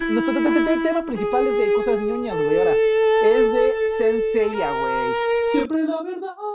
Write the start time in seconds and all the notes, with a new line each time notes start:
0.00 E4
1.15 G#4
2.28 A4
4.53 A#4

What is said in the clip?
nuestro te- te- te- tema principal es de cosas ñoñas, güey. Ahora, es de Senseiya, güey. Siempre la verdad